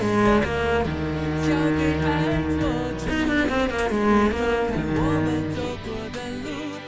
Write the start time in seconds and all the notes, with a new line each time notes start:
0.00 G#3
0.44 A#3
0.85 D#3
3.09 D#4
3.27 D4
3.48 C4
3.70 A#3
3.90 G#3
4.30 A#3
4.76 D#3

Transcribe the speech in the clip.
的苦，交给爱做主，回头看我们走过的路，